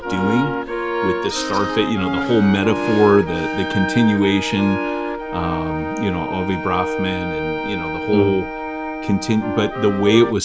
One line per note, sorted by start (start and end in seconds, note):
0.00 0.67 A#2
0.00 0.67 C#4
0.00 0.65 F4
0.00 0.65 A#4
0.66 1.31 A#3
0.66 1.30 F4
0.66 1.64 A#4
0.66 1.29 C#5
1.29 1.93 C4
1.29 1.92 D#4
1.29 1.94 D#5
1.64 2.61 G#4
1.92 2.25 C#4
1.92 2.56 C#4
1.92 2.27 F5
2.25 2.58 D#4
2.25 2.61 F#5
2.56 3.21 D4
2.56 3.24 F4
2.56 3.26 G#5
2.62 9.69 A#4
3.24 4.53 D#4
3.24 4.54 D#4
3.24 4.21 G5
4.21 5.18 G#5
4.55 5.19 D4
4.55 5.19 F4
5.18 6.48 D#4
5.18 9.39 D#4
5.18 10.33 G5
6.49 8.39 D#3
8.39 9.35 D#4
9.39 9.72 D4
9.39 9.71 F4
9.69 10.03 C4
9.69 10.33 G4
9.69 10.01 D#5
10.02 10.33 A#3
10.02 10.33 D5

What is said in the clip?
doing with the starfit, you know, the whole metaphor, the the continuation, um, you know, Ori Brafman, and you know the whole continue but the way it was